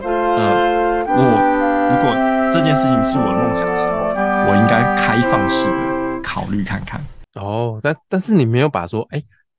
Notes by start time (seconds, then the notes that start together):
0.00 A3 F4 C5 F5
1.04 B3 D4 G4 G5
1.59 F5
2.08 C4 E5
3.11 F3 A4 D5
3.64 B3
3.90 A3
4.14 G3 B3 G4
5.19 C3 E4 C5